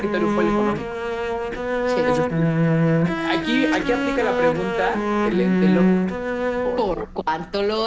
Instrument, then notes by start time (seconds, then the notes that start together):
cello
0.00 G#3
0.76 A#3
1.55 B3
2.30 E3
3.07 E4
3.42 D#4
3.82 C#4
4.19 B3
4.56 A#3
4.93 G#3
5.32 F#3
6.09 B3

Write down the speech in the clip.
criterio fue el económico. Sí. Es decir, aquí, aquí aplica la pregunta del ente loco. ¿Por, ¿Por cuánto lo